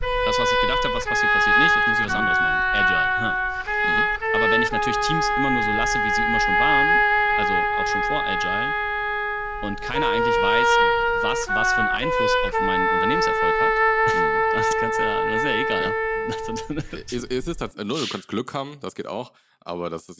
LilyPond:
\new Staff \with { instrumentName = "oboe" } { \time 4/4 \tempo 4 = 115 b'2 gis'2 | fis'2. gis'4 | a'4 gis'2.~ | gis'1~ |
gis'2. ais'4~ | ais'2 fis'4 b'4 | a'1~ | a'1 | }